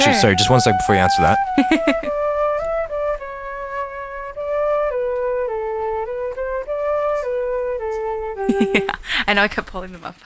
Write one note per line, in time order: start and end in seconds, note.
0.00 0.29 G5
0.31 0.86 F#5
0.86 1.44 G5
1.44 1.73 F#5
1.73 2.02 E5
2.03 2.58 D5
2.58 2.87 E5
2.88 3.17 D5
3.19 4.34 C#5
4.35 4.90 D5
4.90 5.48 B4
5.48 6.05 A4
6.05 6.34 B4
6.36 6.65 C5
6.66 7.22 D5
7.22 7.78 B4
7.78 8.35 A4
8.35 8.93 G4